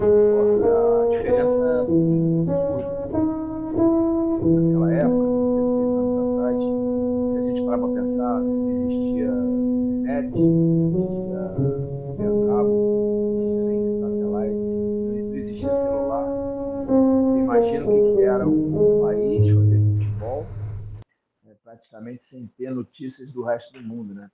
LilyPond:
\new Staff \with { instrumentName = "tuba" } { \time 4/4 \tempo 4 = 96 gis4 ais4 b4 e4 | cis'4 dis'4 e'4 e4 | b1~ | b1~ |
b8 e4 fis4 cis4 gis8~ | gis1~ | gis4 cis'2 c'4 | ais8 gis8 g8 dis8 gis4 gis,4 | }